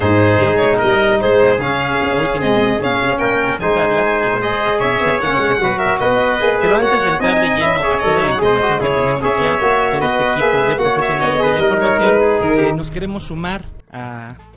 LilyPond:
<<
  \new Staff \with { instrumentName = "violin" } { \time 4/4 \tempo 4 = 150 c''4. cis''8 dis''4 c''4 | f''2 dis''4 f''4 | g''4 gis''2 dis''4 | e''4 fis''4. e''8 dis''4~ |
dis''8 e''8 fis''4 gis''4 e''4 | dis''8 e''16 fis''16 dis''4 cis''4 e''4~ | e''4 dis''4 e''4 fis''8 e''8 | dis''4. cis''8 b'4 ais'4 | }
  \new Staff \with { instrumentName = "trumpet" } { \time 4/4 gis'2 ais'4 gis'4~ | gis'1 | ais'4 c''2. | cis''2 b'8 ais'8 b'4~ |
b'4 cis''4 dis''4. cis''8~ | cis''4 c''4 gis'4 cis''4~ | cis''4 b'2 cis''4~ | cis''8 b'8 ais'4. gis'4 g'8 | }
  \new Staff \with { instrumentName = "trombone" } { \time 4/4 dis'1 | cis'2 gis4 cis'4~ | cis'4 dis'2 gis'4~ | gis'4 cis'4 fis'2 |
gis'4 fis'4 dis'4 e'8 gis'8 | a'8 dis'8 gis'8 fis'8 e'4 gis'4 | fis'2 gis'4 fis'4~ | fis'8 gis'8 dis'2. | }
  \new Staff \with { instrumentName = "tuba" } { \time 4/4 gis,4 gis4 g4 gis4 | cis4 cis'4 c'4 cis'4 | ais4 gis2. | cis'8 b8 ais8 gis8 fis4 b4 |
ais8 gis8 ais4 c'4 cis'4 | fis4 gis4 cis4 cis'8 b8 | ais4 b4 ais8 gis8 ais4 | b4 g4 gis4 dis4 | }
>>